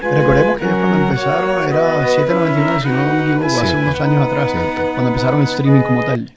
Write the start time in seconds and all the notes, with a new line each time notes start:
0.00 G#3 F4 B4 G#5
0.58 F#3 C#4 A#4 F#5
1.13 A#3 F#4 C#5
1.70 B3 B4 D#5
2.23 C#4 E4 E5
2.54 A#4
2.81 D#4 F#4 B4 F#5
3.37 E4 G#5
3.94 B3 D#4 F#5
5.63 G#4 D#5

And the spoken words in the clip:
Recordemos que ellos cuando empezaron era 7.99, si no me equivoco, hace unos años atrás. Cierto. Cuando empezaron el streaming como tal.